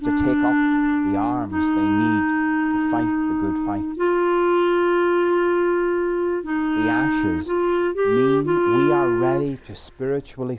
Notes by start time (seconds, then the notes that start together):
0.00 D4
1.49 D#4
3.96 F4
6.43 D#4
7.45 F4
7.94 G4
8.44 F4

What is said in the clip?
to take up the arms they need to fight the good fight. The ashes mean we are ready to spiritually